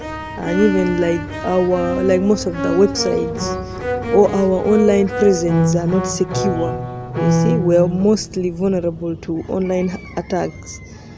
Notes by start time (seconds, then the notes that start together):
0.00 D#4
0.44 D4
1.30 D#4
1.70 C4
2.53 C#4
2.94 A#3
3.38 F#3
3.81 B3
4.03 A#3
4.26 G#3
4.65 A#3
5.08 B3
5.48 E3
5.91 F#3
6.32 B2
7.15 E3